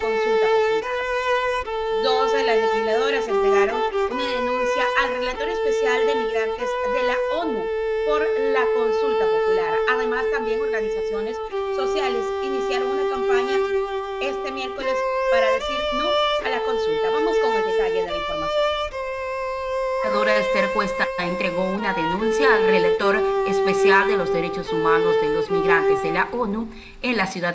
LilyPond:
\new Staff \with { instrumentName = "violin" } { \time 4/4 \tempo 4 = 73 a'4 b'4 a'2 | g'8 a'16 g'16 b'4. a'4. | b'4 a'2.~ | a'2 g'2~ |
g'2 c''4 d''4 | a'2 d''4 c''4~ | c''2~ c''8 ais'8 a'4 | g'2 a'4 g'4 | }